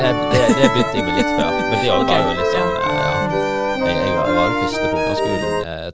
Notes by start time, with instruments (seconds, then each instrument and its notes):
0.00 tuba D4, trombone F#4, flute A4, violin D5
0.49 tuba C#4, trombone E4, violin E5
0.94 trombone D4, tuba D4, violin F#5
1.41 tuba B3, flute G4, violin G5
1.86 trombone C4, tuba C4, violin E5
2.14 trombone D4
2.35 tuba A3, trombone E4, flute C5
2.80 tuba D3, trombone D4, violin F#5
3.29 tuba G3, flute B4, violin G5
3.74 tuba C4, trombone D#4, flute C5
4.24 tuba D4, trombone F4, violin F5
4.46 flute A#4
4.71 tuba D#4, trombone D#4, violin G5
4.95 violin G#5
5.16 tuba G3, violin A#5
5.40 tuba G#3, flute C5